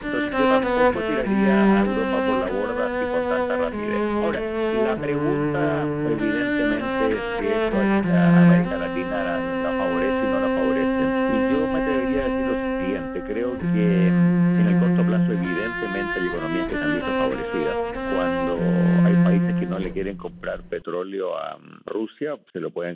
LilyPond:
\new Staff \with { instrumentName = "cello" } { \time 4/4 \tempo 4 = 97 d'8 c'8 b8 a8 g4 c'4 | b2 gis4 a4 | d2 d'4 c'8 ais8 | a8 g8 f4 c'2~ |
c'1~ | c'2 f2~ | f4 f'4. e'8 d'8 c'8 | ais4 c'4 f2 | }